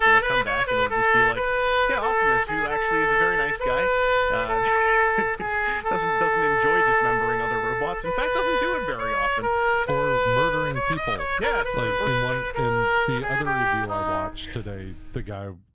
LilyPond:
\new Staff \with { instrumentName = "oboe" } { \time 4/4 \tempo 4 = 134 a'8 b'8 cis''8 b'8 a'4 b'4~ | b'8 a'4 gis'8 a'2 | b'2 a'2 | gis'4 a'2.~ |
a'2 b'2 | cis''4 ais'4 b'2 | cis''8 dis''8 cis''8 ais'8 b'2 | ais'4. gis'8 g'4 dis'4 | }